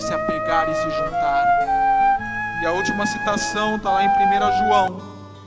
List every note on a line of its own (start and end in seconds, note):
0.00 1.09 D#5
1.11 1.65 F5
1.65 2.17 G5
2.17 3.81 G#5
3.84 4.38 G5
4.38 4.88 F#5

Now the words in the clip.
se apegar e se juntar. E a última citação está lá em 1 João,